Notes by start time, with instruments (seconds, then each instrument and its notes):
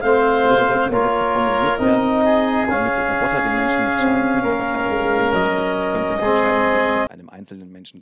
0.00 tuba A3, trombone C4, oboe C5, clarinet F5
0.89 tuba A#3, trombone F4, oboe A#4, clarinet C#5
1.77 tuba C4, trombone D#4, clarinet D#5
2.24 oboe G#4
2.68 tuba C#4, trombone C#4, clarinet F5
3.99 tuba C4
4.42 tuba A#3, oboe A#4
4.89 tuba G#3
5.32 tuba F#3, clarinet D#5
6.19 tuba G#3, trombone C4, oboe G#4